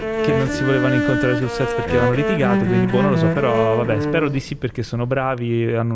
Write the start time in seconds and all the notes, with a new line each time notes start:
0.00 A3
0.46 D4
1.42 A#3
1.88 B3
2.15 A3
2.40 G3
2.65 F#3
2.89 G3
3.12 E3
3.36 A3
3.85 D3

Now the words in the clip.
che Eh, non sì. si volevano incontrare sul set perché Eh, avevano esatto. litigato, quindi boh, non lo so, però vabbè, spero di sì perché sono bravi, hanno